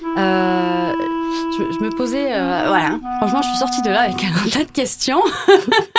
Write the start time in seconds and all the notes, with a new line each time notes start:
0.00 E4
2.30 C#4
2.52 D#4
2.99 B3